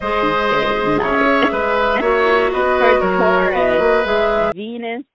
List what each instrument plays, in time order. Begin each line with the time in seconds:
0.00 bassoon G#3, clarinet G#4, oboe C5, flute D#5
1.01 bassoon C#4, oboe C#5, flute E5
1.51 bassoon G#3, oboe B4
2.00 bassoon A#3, clarinet F#4, oboe C#5
2.52 bassoon B3, oboe B4, flute D#5
3.00 bassoon F#3, oboe A#4, flute C#5
3.51 bassoon B3, oboe B4, flute D#5
3.78 bassoon A#3
4.04 bassoon G#3, clarinet G#4, flute E5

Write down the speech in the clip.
Tuesday night. for Taurus, Venus